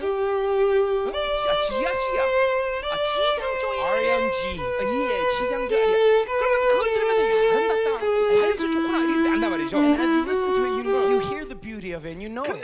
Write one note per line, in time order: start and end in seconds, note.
0.00 1.13 G4
1.13 1.70 D5
1.70 2.82 C5
2.82 3.39 D5
3.40 4.54 C5
4.57 5.69 B4
5.69 6.26 A4
6.27 6.83 B4
6.83 7.97 A4
8.00 8.57 G#4
8.58 9.72 E4
9.72 9.97 D4
9.97 10.26 E4
10.26 10.83 F#4
10.83 11.41 G4